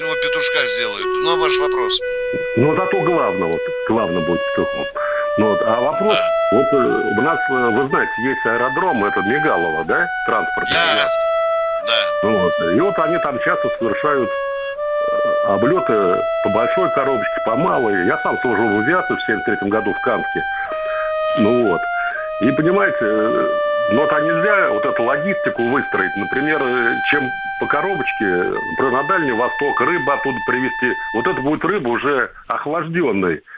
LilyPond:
\new Staff \with { instrumentName = "clarinet" } { \time 4/4 \tempo 4 = 61 b'4 fis'4 b'2 | cis''4 d''4 e''4 fis''4 | a''4 g''4 fis''4 e''4 | d''4 e''8 d''8 cis''4 d''4 |
e''2 fis''2 | g''4 dis''4 f''8 dis''8 d''4~ | d''2 g''2~ | g''4 a''2. | }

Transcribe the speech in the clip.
него петушка сделают. Ну, ваш вопрос. Ну, зато главное, вот, главное будет петухом. Ну, вот, а вопрос, да. вот э, у нас, э, вы знаете, есть аэродром, это Мигалово, да, транспортный. Да, да. Ну, вот, и вот они там часто совершают облеты по большой коробочке, по малой. Я сам служил в авиации в 73 году в Канске. Ну вот. И понимаете, ну вот а нельзя вот эту логистику выстроить, например, чем по коробочке, например, на Дальний Восток рыба оттуда привезти. Вот это будет рыба уже охлажденной.